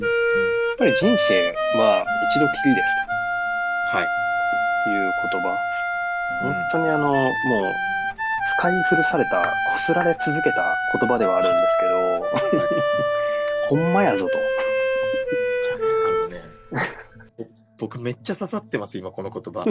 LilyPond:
\new Staff \with { instrumentName = "clarinet" } { \time 4/4 \tempo 4 = 118 ais'4. c''8 d''4 dis''4 | f''4 g''4 f''2~ | f''1~ | f''2 a''4 g''4 |
a''8 g''8 fis''4 g''2 | fis''2 e''2 | d''2. b'4 | c''2 b'4 a'4 | }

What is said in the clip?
やっぱり人生は一度きりですはい。という言葉。うん本当にあの、もう、使い古された、こすられ続けた言葉ではあるんですけど、ほんまやぞと。あのね、僕めっちゃ刺さってます、今この言葉。